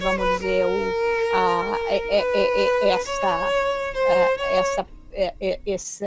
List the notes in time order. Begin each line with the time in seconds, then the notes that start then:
0.00 C#5
0.17 B4
0.40 A#4
2.16 B4
3.05 C#5
3.94 C5
4.37 C#5